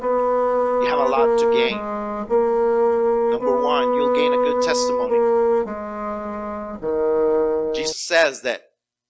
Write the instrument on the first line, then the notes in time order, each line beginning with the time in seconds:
bassoon
0.00 B3
1.14 A#3
1.69 G#3
2.28 A#3
3.38 B3
5.08 A#3
5.64 G#3
6.80 D#3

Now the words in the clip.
you have a lot to gain. Number one, you'll gain a good testimony. Jesus says that